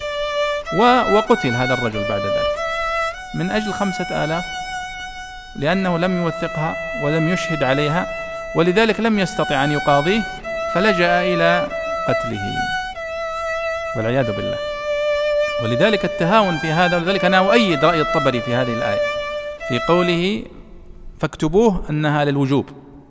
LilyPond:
\new Staff \with { instrumentName = "violin" } { \time 4/4 \tempo 4 = 95 d''4 e''4 fis''4 d''4 | e''4 fis''2.~ | fis''4 e''2.~ | e''2~ e''8 fis''4.~ |
fis''8 e''4 d''4 e''4 fis''8~ | fis''8 e''2 d''4.~ | d''2 g''4 d''4 | e''4 d''2 e''4 | }